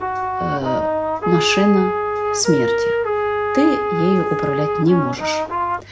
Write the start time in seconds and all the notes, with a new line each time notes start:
0.00 F#4
0.64 D#4
1.21 G#4
2.44 A#4
3.04 G#4
4.87 C#4
5.18 D#4
5.49 F4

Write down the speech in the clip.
э, машина смерти. Ты ею управлять не можешь.